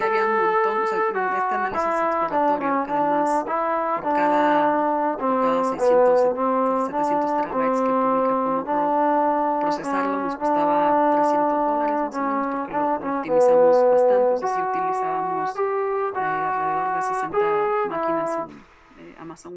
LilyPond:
\new Staff \with { instrumentName = "trombone" } { \time 4/4 \tempo 4 = 104 a'2 fis'4 e'4 | d'8 cis'8 d'4 e'4 d'4~ | d'4 c'4 b4 c'4 | d'4 c'2 d'4~ |
d'4 cis'4 d'2~ | d'4 cis'4 d'8 cis'8 b4~ | b4 fis'2 g'4 | fis'2 gis'4 e'4 | }